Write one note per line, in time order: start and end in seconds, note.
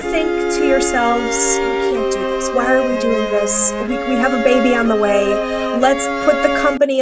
0.00 1.94 C#4
0.00 0.98 F4
0.00 0.98 G#4
0.00 1.94 F5
0.98 2.91 G4
0.98 1.95 A#4
1.94 2.90 C4
1.94 3.88 C5
1.94 3.88 D#5
2.90 3.86 G#3
2.90 6.77 G#4
3.86 4.83 C#4
3.86 4.84 C#5
3.86 4.85 F5
4.84 5.82 C4
4.84 5.79 D#5
4.84 5.81 D#5
5.79 6.77 C#4
5.79 6.76 C#5
5.79 6.77 F5